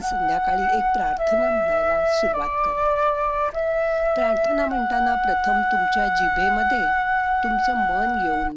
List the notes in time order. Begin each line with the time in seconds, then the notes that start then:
0.00 F#5
1.18 E5
2.33 D5
3.52 E5
4.69 F#5